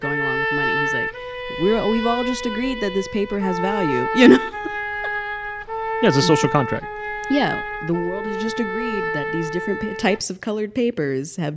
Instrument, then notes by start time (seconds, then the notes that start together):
oboe
0.01 A4
1.13 B4
3.40 A4
4.51 G#4
5.67 A4
6.80 G#4
7.92 A4